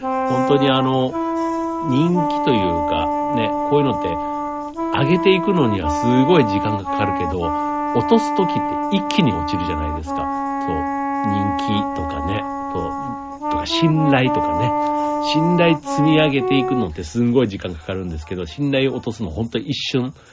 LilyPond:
\new Staff \with { instrumentName = "saxophone" } { \time 4/4 \tempo 4 = 114 c'2 e'2 | d'1~ | d'4 e'2 d'4~ | d'4 cis'4 d'2~ |
d'2. cis'4~ | cis'1~ | cis'4. d'8 e'8 cis'8 d'4~ | d'2 cis'4 fis'4 | }